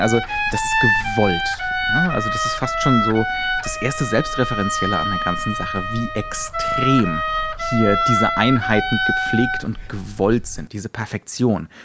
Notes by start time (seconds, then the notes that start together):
0.00 F#5
0.28 G#5
0.52 A5
1.04 G5
1.58 F#5
2.08 D#5
2.61 E5
3.14 F#5
3.63 D#5
6.52 E5
7.02 D#5
7.58 E5
8.60 F#5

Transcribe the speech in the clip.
Also das ist gewollt. Ne? Also das ist fast schon so das erste Selbstreferenzielle an der ganzen Sache, wie extrem hier diese Einheiten gepflegt und gewollt sind, diese Perfektion,